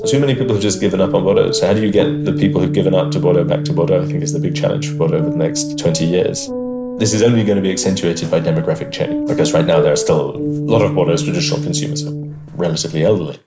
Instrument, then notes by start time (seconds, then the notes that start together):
tuba
0.00 A3
0.35 G3
0.66 F#3
0.99 D3
1.28 A3
1.96 D3
5.17 D4
5.82 C#4
6.46 B3
8.40 C#4
9.04 D4
9.70 A3
10.35 D3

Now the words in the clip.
Too many people have just given up on Bordeaux. So how do you get the people who've given up to Bordeaux back to Bordeaux? I think is the big challenge for Bordeaux over the next 20 years. This is only going to be accentuated by demographic change because right now there are still a lot of Bordeaux's traditional consumers are relatively elderly.